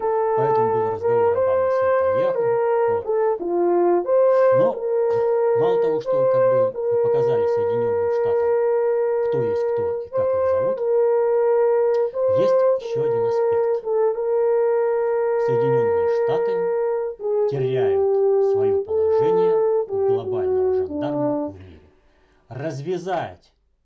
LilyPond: \new Staff \with { instrumentName = "horn" } { \time 4/4 \tempo 4 = 89 a'4. ais'8 c''4. ais'8~ | ais'8 a'8 f'4 c''4 ais'4~ | ais'4 c''4 ais'2~ | ais'2. c''4 |
ais'2 c''4 ais'4~ | ais'8 a'8 ais'2.~ | ais'4. gis'8 g'2 | a'4. g'8 fis'4 d'4 | }